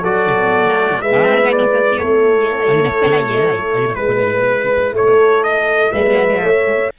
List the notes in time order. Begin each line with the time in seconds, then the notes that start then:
0.00 F#3 F#4 A4 D5
1.00 G#3 E4 B4 E5
1.51 D5
1.98 A3 A4 C#5
3.95 G#3 B4
4.92 A3 A4 C#5
5.43 D#5
5.92 G#3 B4 E5
6.41 A3 C#5